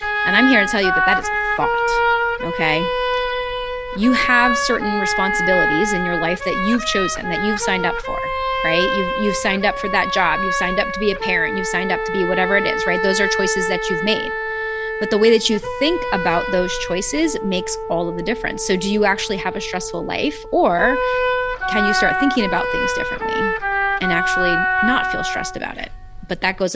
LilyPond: \new Staff \with { instrumentName = "oboe" } { \time 4/4 \tempo 4 = 75 gis'4 fis'8 gis'8 ais'4 b'4~ | b'4 cis''4 gis'2 | cis''8 dis''8 gis'8 ais'8 c''2 | cis''2 a'2~ |
a'2.~ a'8 b'8~ | b'4. a'2~ a'8~ | a'2 b'4 fis'4 | b'4 a'8 g'8 fis'2 | }